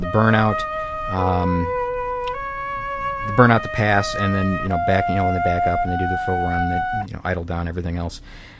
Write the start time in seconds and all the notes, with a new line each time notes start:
0.01 D#5
1.17 B4
2.33 C#5
3.50 D#5
4.68 F5
5.85 F#5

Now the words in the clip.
the burnout, um, the burnout, the pass, and then you know back you know when they back up and they do the full run, they you know idle down everything else.